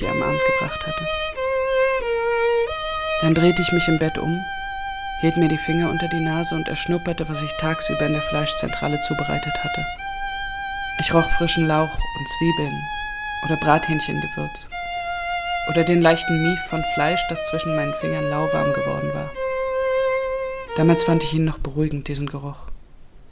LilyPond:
\new Staff \with { instrumentName = "violin" } { \time 4/4 \tempo 4 = 90 c''4 dis''4 c''4 ais'4 | dis''4 f''4 g''2~ | g''2. dis''4~ | dis''4 f''2 g''4~ |
g''2 ais''4 gis''4~ | gis''2 f''2 | fis''4 f''4 dis''4 cis''4~ | cis''4 c''2 ais'4 | }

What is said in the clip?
ihr am Abend gebracht hatte. Dann drehte ich mich im Bett um, hielt mir die Finger unter die Nase und erschnupperte, was ich tagsüber in der Fleischzentrale zubereitet hatte. Ich roch frischen Lauch und Zwiebeln oder Brathähnchengewürz oder den leichten Mief von Fleisch, das zwischen meinen Fingern lauwarm geworden war. Damals fand ich ihn noch beruhigend, diesen Geruch.